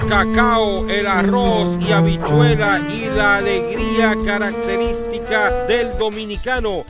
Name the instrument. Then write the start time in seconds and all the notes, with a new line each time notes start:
double bass
0.00 A3
1.10 G3
1.47 F3
1.85 E3
2.27 D3
2.62 D4
3.00 C4
3.37 A#3
3.77 A3
4.50 A#3
5.25 B3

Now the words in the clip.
cacao, el arroz y habichuela y la alegría característica del dominicano.